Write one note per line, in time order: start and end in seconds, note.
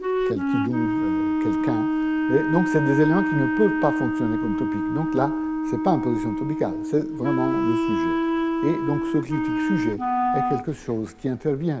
0.00 0.34 F#4
0.34 0.67 C#4
0.69 7.22 D#4
7.22 9.24 E4
9.28 9.95 D#4
9.97 10.64 B3